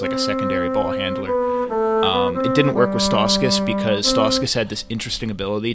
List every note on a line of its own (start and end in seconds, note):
0.00 1.25 C4
1.25 1.67 B3
1.68 2.10 A3
2.10 2.31 B3
2.34 2.74 C4
2.74 4.00 G3
4.03 4.45 C4